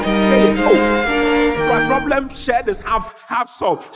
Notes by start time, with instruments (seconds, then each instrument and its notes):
0.00 cello G3, viola D#4, violin A#4 D#5
0.55 cello G#3, violin C5 F5
1.04 cello A#3, viola D4, violin A#4
1.55 cello D#3, viola A#3, violin G5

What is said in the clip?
say it. Oh, problem shared is half, half solved.